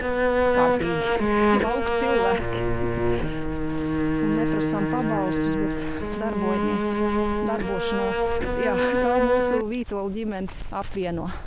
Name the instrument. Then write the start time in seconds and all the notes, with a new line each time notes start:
cello
0.00 B3
0.83 A#3
1.19 G#3
1.63 A#3
2.39 A#2
3.22 D#3
6.00 G#3
7.61 A#3
8.44 B3